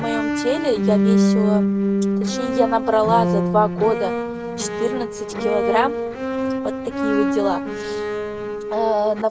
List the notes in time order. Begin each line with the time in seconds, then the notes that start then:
0.00 D4
0.74 G3
2.28 C4
3.05 F3
3.84 A#3
4.60 G#3
5.38 A#3
6.14 C4
6.90 C#4
7.65 G#3